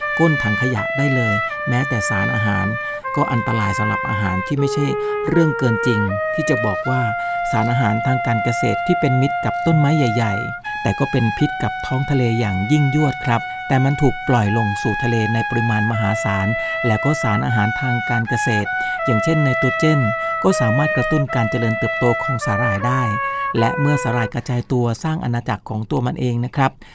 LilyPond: \new Staff \with { instrumentName = "trumpet" } { \time 4/4 \tempo 4 = 79 d''4 e''4 d''2 | c''2 gis'4 ais'4 | dis''4 f''2.~ | f''2 gis''4 fis''4~ |
fis''2. gis''4~ | gis''4 e''2 fis''4 | gis''8 fis''8 e''2 dis''4 | e''4. d''8 cis''4 b'4 | }